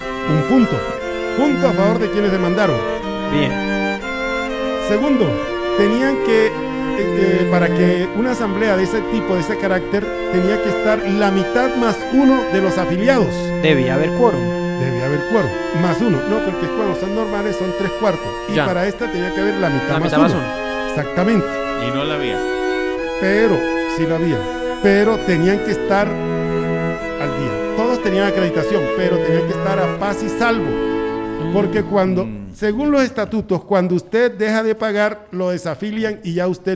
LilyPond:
<<
  \new Staff \with { instrumentName = "violin" } { \time 4/4 \tempo 4 = 60 e''4 f''4 d''4 dis''8 g''8 | f''8 dis''8 d''4 c''2 | ais'2 f''4 g''4~ | g''4 a''2.~ |
a''4 ais''2 g''4 | gis''4 e''4 fis''4 gis''4 | fis''2 e''2 | d''8 cis''8 b'8 cis''8 a'2 | }
  \new Staff \with { instrumentName = "violin" } { \time 4/4 c''2~ c''8 ais'4. | c''4. ais'4. a'4 | f'2 c''4 d''4 | c''1 |
d''2. ais'4 | dis''4 cis''4 b'2~ | b'4. a'8 gis'4 b'4~ | b'8 a'4 gis'8 e'2 | }
  \new Staff \with { instrumentName = "viola" } { \time 4/4 g'4 f'2 dis'8 d'8 | c'4 d'8 f'8 g'8 c'8 f'8 dis'8 | d'2 f'2 | e'4 f'2.~ |
f'2. dis'4~ | dis'8 gis'4. fis'4 e'4~ | e'4 dis'4 b4 e'4~ | e'2 cis'2 | }
  \new Staff \with { instrumentName = "cello" } { \time 4/4 c'8 ais8 a8 f8 ais8 a8 g4 | a4 ais4 dis4 f4 | ais,2 a4 ais4 | c'4 f2 f'8 e'8 |
d'8 c'8 ais2 dis'8 cis'8 | c'4 cis'4 dis'4 e'4 | b4 b,4 e4 gis4 | a4 e4 a,2 | }
>>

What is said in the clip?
Un punto. Punto a favor de quienes demandaron. Bien. Segundo, tenían que, eh, eh, para que una asamblea de ese tipo, de ese carácter, tenía que estar la mitad más uno de los afiliados. Debía haber quórum. Debía haber quórum. Más uno. No, porque es cuando son normales son tres cuartos. Y Ya. para esta tenía que haber la mitad, La más, mitad uno. más uno. Exactamente. Y no la había. Pero, sí la había. Pero tenían que estar al día. Todos tenían acreditación, pero tenían que estar a paz y salvo. Porque cuando, según los estatutos, cuando usted deja de pagar, lo desafilian y ya usted